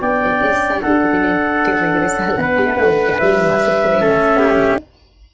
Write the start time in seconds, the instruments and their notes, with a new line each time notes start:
0.00 tuba B3, cello D4, trumpet D5, clarinet G5
0.40 tuba C#4
0.81 tuba D4, trumpet A4, clarinet F#5
1.98 tuba C#4
2.37 tuba B3, trumpet B4
2.77 tuba A3
3.18 tuba G3, clarinet E5
3.99 tuba A3, cello C#4, trumpet A4
4.39 trumpet G4